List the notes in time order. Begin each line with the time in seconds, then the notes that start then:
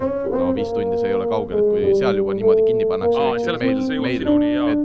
0.00 C#4
0.32 C4
0.56 A#3
1.51 G#3
1.82 G3
2.40 A3
3.00 A#3
3.61 C4
4.25 D4